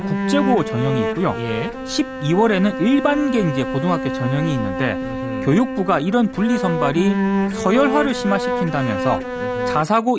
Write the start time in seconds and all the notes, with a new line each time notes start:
0.00 G3
0.59 A3
1.16 A#3
1.73 C4
6.35 B3
6.93 G3
7.52 A3
8.10 B3
8.67 C4
9.21 B3